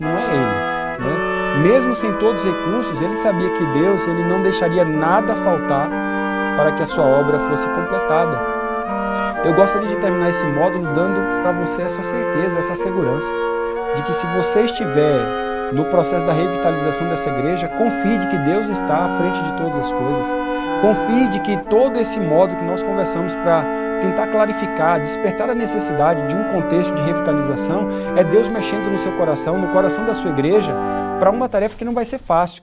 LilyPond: <<
  \new Staff \with { instrumentName = "flute" } { \time 4/4 \tempo 4 = 61 e''4 d''2 cis''4~ | cis''4 d''4 ais'4 c''4 | d''4 dis''8 d''8 c''4 ais'4 | c''4 cis''4 fis''2 |
f''2. fis''4~ | fis''4 g''4 e''2~ | e''2 fis''8 e''8 d''4 | b'4 a'2 g'4 | }
  \new Staff \with { instrumentName = "oboe" } { \time 4/4 gis'4 a'4 b'4 a'4~ | a'2 g'4 f'4~ | f'4 ais'8 g'8 a'4 f'4 | a'4 ais'4 cis''4 dis''4 |
cis''2 gis'4 ais'4 | b'2 a'2~ | a'1~ | a'8 g'4. fis'4 d'4 | }
  \new Staff \with { instrumentName = "clarinet" } { \time 4/4 b4 fis'4 e'2~ | e'4 d'2 c'4 | ais2 f'8 dis'8 d'4 | f'2 ais'4 gis'4~ |
gis'2 cis'2 | d'2 cis'2~ | cis'2 d'8 cis'8 d'4~ | d'8 e'16 f'16 e'4 d'8 c'8 b4 | }
  \new Staff \with { instrumentName = "bassoon" } { \time 4/4 e4 fis4 gis4 a4~ | a4 fis4 g4 a4 | ais8 a8 g8 dis8 f4 ais,4 | f4 ais2 c'4 |
cis'2 cis4 fis4 | b4 e4 a2~ | a2 d4 fis4 | g4 c4 d4 g,4 | }
>>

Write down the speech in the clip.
não é ele. Né? Mesmo sem todos os recursos, ele sabia que Deus ele não deixaria nada faltar para que a sua obra fosse completada. Eu gostaria de terminar esse módulo dando para você essa certeza, essa segurança, de que se você estiver no processo da revitalização dessa igreja, confie de que Deus está à frente de todas as coisas. Confie de que todo esse modo que nós conversamos para tentar clarificar, despertar a necessidade de um contexto de revitalização, é Deus mexendo no seu coração, no coração da sua igreja, para uma tarefa que não vai ser fácil,